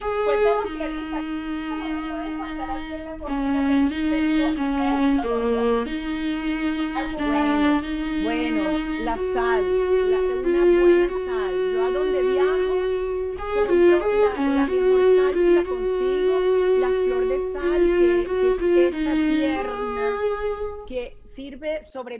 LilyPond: \new Staff \with { instrumentName = "viola" } { \time 4/4 \tempo 4 = 92 gis'4 dis'2.~ | dis'4 cis'4 dis'4 cis'4 | ais4 dis'2 d'4 | dis'2 fis'2 |
f'4 fis'2.~ | fis'8 gis'8 f'8 gis'8 cis'8 fis'4 f'8 | fis'2. f'4 | fis'8 f'8 dis'4 gis'2 | }